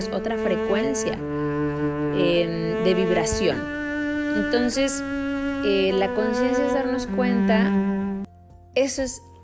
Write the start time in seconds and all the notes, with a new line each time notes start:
0.00 A3
1.16 D3
2.34 A3
3.53 D4
4.73 C#4
5.89 B3
7.06 G3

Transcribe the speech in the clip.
es otra frecuencia. Em, de vibración. Entonces, eh, la conciencia es darnos cuenta, eso es,